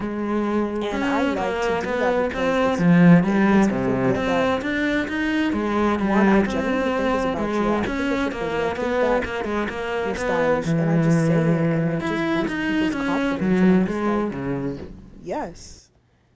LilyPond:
\new Staff \with { instrumentName = "cello" } { \time 4/4 \tempo 4 = 130 gis2 cis'4 ais4 | b4 c'4 f4 g4 | c4 c'4 d'4 dis'4 | gis4 g4 c'2 |
gis4 cis'4 ais4 b4 | ais8 gis8 ais4 b4 e4~ | e2 e'4 dis'4 | cis'4 fis4 gis4 cis4 | }